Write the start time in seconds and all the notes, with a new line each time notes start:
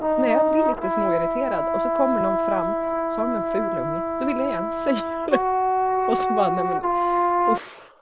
0.00 D#4
0.77 E4
5.30 F#4
6.82 F4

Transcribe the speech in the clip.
När jag blir lite småirriterad och så kommer någon fram och så har de en ful unge, då vill jag gärna säga det. Och så bara, nej men, usch.